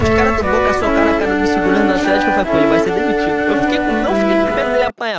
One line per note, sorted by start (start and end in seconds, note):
0.00 0.41 A3
0.00 0.41 A4
0.00 0.39 C#5
0.00 0.42 E5
0.41 0.81 B3
0.41 0.80 F#4
0.41 0.82 B4
0.41 0.81 D5
0.80 1.21 C#4
0.80 1.20 E4
0.80 2.03 A4
0.80 1.22 E5
1.21 1.61 D4
1.21 2.44 D4
1.21 2.03 F#5
1.61 2.02 C#4
2.03 2.45 B3
2.03 2.44 B4
2.03 2.44 G5
2.44 2.86 C#4
2.44 2.85 E4
2.44 3.65 A4
2.44 2.85 E5
2.86 3.47 D4
2.86 4.07 D4
2.86 4.08 F#5
3.47 3.66 C#4
3.65 3.86 B3
3.65 4.88 B4
3.87 4.05 A3
4.05 4.46 G3
4.05 4.48 E4
4.05 4.90 E5
4.47 4.88 G#3
4.47 4.90 B3